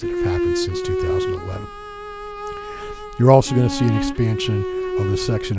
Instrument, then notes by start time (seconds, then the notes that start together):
viola
0.02 F4
0.69 F#4
1.36 G#4
3.45 C#4
4.15 F#4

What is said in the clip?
that have happened since 2011. You're also going to see an expansion of the section